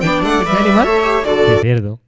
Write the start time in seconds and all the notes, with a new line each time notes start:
0.00 B3 D4 D5 G5
0.23 A3 F#5
0.45 G3 B4 E5
0.83 A3 A4 C#5
1.03 G4
1.23 D3 F#4 A4 D5